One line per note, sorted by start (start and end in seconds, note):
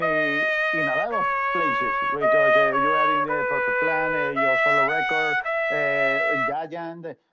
0.00 1.09 D#5
1.11 2.20 C#5
2.20 2.72 D#5
2.72 3.26 C#5
3.28 4.35 B4
4.35 4.88 E5
4.88 5.43 F#5
5.44 6.53 E5